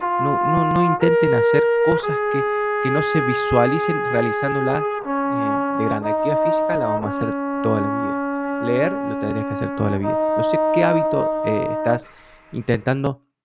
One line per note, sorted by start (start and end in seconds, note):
0.00 1.00 F4
1.00 2.00 A#4
2.02 5.02 G#4
5.04 6.01 C#4
6.01 7.01 D#4
7.03 10.02 C#4
10.02 12.02 D#4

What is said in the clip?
No, no, no intenten hacer cosas que, que no se visualicen realizándola eh, de gran actividad física, la vamos a hacer toda la vida. Leer lo tendrías que hacer toda la vida. No sé qué hábito eh, estás intentando